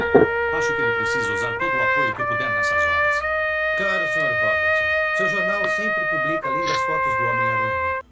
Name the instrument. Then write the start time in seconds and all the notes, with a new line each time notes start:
trumpet
0.00 A#4
1.59 C5
2.18 D5
3.20 D#5
6.42 C5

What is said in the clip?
o. Acho que ele precisa usar todo o apoio que puder nessas horas. Caro Sr. Robertson, seu jornal sempre publica lindas fotos do Homem-Aranha.